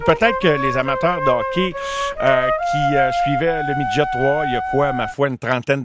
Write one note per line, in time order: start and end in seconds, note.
0.00 0.19 A#4
0.23 0.40 C5
0.40 0.83 C#5
0.84 1.70 C5
1.72 2.15 C#5
2.15 2.57 D#5
2.57 3.43 F5
3.43 5.14 F#5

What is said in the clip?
Peut-être que les amateurs de hockey euh, qui euh, suivaient le Midget 3 il y a quoi, ma foi, une trentaine